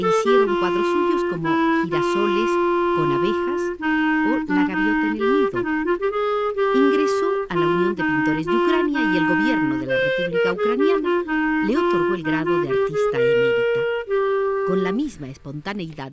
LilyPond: \new Staff \with { instrumentName = "clarinet" } { \time 4/4 \tempo 4 = 128 a'8 g'8 f'2 e'4 | f'1 | dis'4. d'8 dis'4 g'8. f'16 | dis'8 f'16 g'16 gis'4 g'2 |
f'4 dis'4 f'4 dis'4~ | dis'4 c''4 ais'8 gis'8 g'8 f'8 | dis'4 f'4 dis'8 f'8 g'8 gis'8 | ais'2 g'2 | }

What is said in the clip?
hicieron cuadros suyos como Girasoles con abejas o La gaviota en el nido. Ingresó a la Unión de Pintores de Ucrania y el gobierno de la República Ucraniana le otorgó el grado de artista emérita. Con la misma espontaneidad